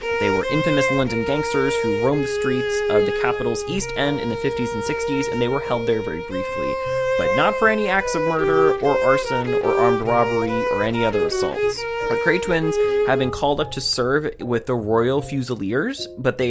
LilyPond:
\new Staff \with { instrumentName = "violin" } { \time 4/4 \tempo 4 = 143 ais'4 c''4. ais'4.~ | ais'4 gis'2.~ | gis'4 ais'2.~ | ais'2. c''4~ |
c''2. b'4 | g'4 c''4 ais'8 gis'8 g'4 | ais'4 b'4 ais'8 gis'8 fis'8 gis'8 | ais'2 gis'2 | }